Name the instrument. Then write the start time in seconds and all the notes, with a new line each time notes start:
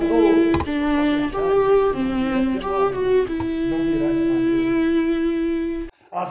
viola
0.00 E4
0.66 D4
1.32 G4
1.93 C4
2.62 G4
2.93 F#4
3.27 E4